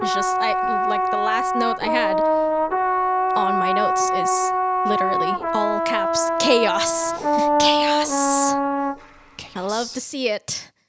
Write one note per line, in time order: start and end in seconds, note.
0.00 1.79 F#4
1.85 2.70 D#4
2.70 5.39 F#4
5.41 7.20 E4
7.22 8.07 D4
8.07 8.97 C#4